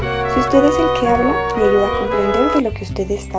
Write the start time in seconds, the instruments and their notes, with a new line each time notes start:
0.00 double bass A#3, trombone F#4, flute C#5, oboe F#5
0.24 oboe E5
0.52 double bass B3, flute B4, oboe D#5
1.03 double bass F#3, flute A#4, oboe C#5
1.54 double bass B3, flute B4, oboe D#5
1.84 double bass A#3
2.09 double bass G#3, trombone G#4, oboe E5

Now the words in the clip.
Si usted es el que habla, le ayuda a comprender de lo que usted está